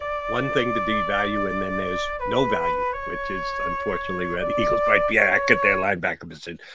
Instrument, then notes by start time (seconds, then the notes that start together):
flute
0.00 D5
2.20 B4
2.92 C#5
4.39 D5
5.16 C#5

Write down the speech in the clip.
one thing to devalue, and then there's no value, which is unfortunately where the Eagles might be at at their linebacker position.